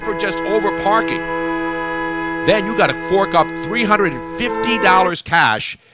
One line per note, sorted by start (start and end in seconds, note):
0.00 4.41 E3
0.00 5.10 E4
0.00 4.41 G#4
0.00 4.43 B4
4.43 4.76 A3
4.43 5.10 A4
4.43 5.10 C5
4.76 5.10 B3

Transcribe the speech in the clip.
for just over parking, then you got to fork up $350 cash